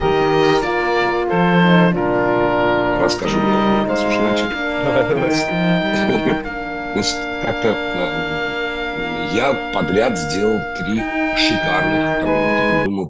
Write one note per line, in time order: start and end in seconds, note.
0.00 0.62 D#3
0.00 0.63 G4
0.00 1.27 A#4
0.00 0.61 D#5
0.61 1.27 A#3
0.61 1.59 F4
0.61 1.26 D5
1.27 1.95 F3
1.27 1.90 A4
1.27 1.94 C5
1.60 1.91 D#4
1.90 3.21 A#2
1.90 3.20 D4
1.90 3.19 F4
1.90 3.23 A#4
3.21 3.86 G3
3.21 4.52 D#4
3.21 3.86 A#4
3.21 3.87 D#5
3.86 4.50 G#3
3.86 4.48 C5
3.86 5.15 F5
4.48 5.15 A#3
4.48 5.16 D4
4.48 12.22 A#4
5.15 5.47 D#3
5.15 6.44 D#4
5.15 6.43 G5
5.50 5.81 F3
5.81 6.12 G3
6.12 6.44 D#3
6.43 10.95 A#3
6.43 10.95 D4
6.43 10.95 F5
10.95 12.86 D#4
10.95 11.61 D#4
10.95 12.25 G5
11.62 12.23 D#3
12.23 12.86 G#3
12.23 12.86 B4
12.23 12.86 G#5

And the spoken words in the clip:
опыт такой расскажу, наверное, раз уж начал. Давай, давай. Значит, как-то я подряд сделал три шикарных, там, придумал